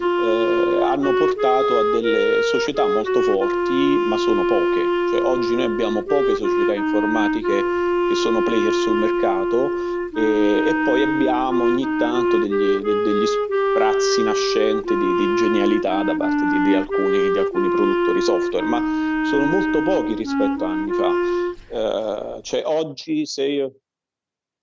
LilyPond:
\new Staff \with { instrumentName = "clarinet" } { \time 4/4 \tempo 4 = 89 f'4. fis'8 gis'4 ais'4 | gis'8 fis'8 f'2.~ | f'4 g'8 f'8 dis'4 f'4~ | f'2. dis'4~ |
dis'4 f'8 dis'8 f'8 g'8 gis'4 | g'2 f'4. dis'8 | d'4 g'4 f'4. dis'8~ | dis'2 cis'8 dis'8 f'4 | }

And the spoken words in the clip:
eh, hanno portato a delle società molto forti, ma sono poche. Cioè, oggi noi abbiamo poche società informatiche che sono player sul mercato eh, e poi abbiamo ogni tanto degli, de, degli sprazzi nascenti di, di, genialità da parte di, di, alcuni, di alcuni produttori software, ma sono molto pochi rispetto a anni fa. Uh, cioè oggi se io...